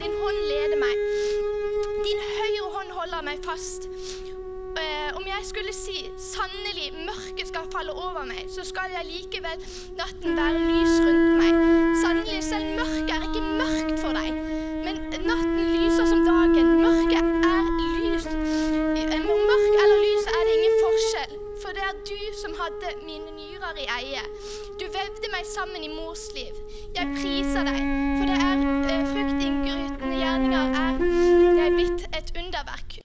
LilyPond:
\new Staff \with { instrumentName = "viola" } { \time 4/4 \tempo 4 = 60 gis'2. fis'4~ | fis'1~ | fis'2~ fis'16 e'4.~ e'16~ | e'16 dis'2. e'8.~ |
e'2~ e'16 dis'4 gis'8.~ | gis'16 a'4 gis'2~ gis'8.~ | gis'2. cis'4~ | cis'2 c'4 f'4 | }